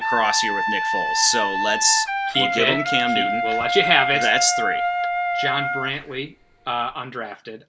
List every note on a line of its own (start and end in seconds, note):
0.00 2.06 A5
2.06 2.32 G5
2.34 2.59 F5
2.59 2.85 E5
2.85 5.95 F5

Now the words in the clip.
cross here with Nick Foles. So let's Keep we'll give it. him Cam Keep- Newton. We'll let you have it. That's three. John Brantley, uh, undrafted.